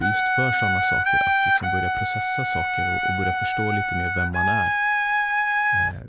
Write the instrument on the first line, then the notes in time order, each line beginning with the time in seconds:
trumpet
0.00 F#5
1.05 G5
1.62 F#5
4.33 G#5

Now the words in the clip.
just för sådana saker. Att liksom börja processa saker och, och börja förstå lite mer vem man är. Eh,